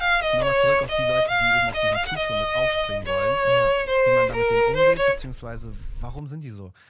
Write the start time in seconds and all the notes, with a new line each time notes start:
0.00 F5
0.21 D#5
0.41 C#5
0.88 D#5
1.28 F5
1.73 D#5
1.94 F5
2.05 F#5
2.15 D#5
3.05 C#5
3.87 C5
4.33 A#4
4.74 C5
4.96 C#5